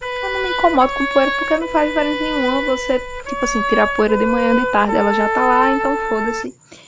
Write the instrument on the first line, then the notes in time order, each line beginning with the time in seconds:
oboe
0.01 B4
0.79 C#5
1.60 B4
3.25 C#5
4.07 B4
4.87 A4